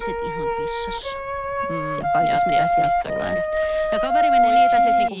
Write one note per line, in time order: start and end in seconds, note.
0.00 1.00 A#4
1.03 2.02 C#5
2.02 3.03 F5
3.06 4.07 D#5
4.07 5.08 F5